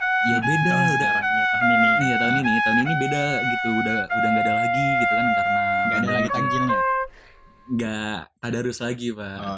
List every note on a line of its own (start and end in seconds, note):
0.00 0.41 F#5
0.41 1.22 G#5
1.22 1.61 F#5
1.61 2.00 F5
2.00 2.40 F#5
2.43 2.83 G#5
2.85 4.07 F#5
4.09 6.06 F5
6.06 6.27 D#5
6.28 6.68 C#5
6.68 7.09 C5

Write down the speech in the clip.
ya beda tahun udah sekarang, ya, tahun ini. Nih ya tahun Nah, ini, tahun ini beda gitu, udah udah nggak ada lagi gitu kan karena nggak ada lagi takjilnya. Nggak tadarus lagi pak, Oh.